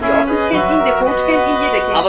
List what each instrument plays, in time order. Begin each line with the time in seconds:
0.00 double bass C#4, trombone E4, oboe G#4, clarinet E5
0.26 trombone G#4, oboe B4, clarinet D#5
0.52 double bass F#3, trombone F#4, clarinet E5
0.78 oboe A#4
1.03 double bass B3, oboe B4, clarinet D#5